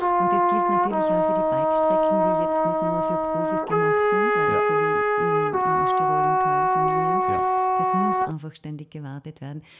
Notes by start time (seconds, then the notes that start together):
0.00 F4
0.90 D#4
3.70 G#4
5.53 F#4